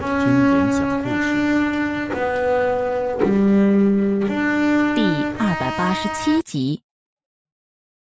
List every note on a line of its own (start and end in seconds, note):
0.00 1.03 C#4
1.03 2.10 D4
2.13 3.20 B3
3.22 4.28 G3
4.28 5.35 D4
5.35 6.41 D#4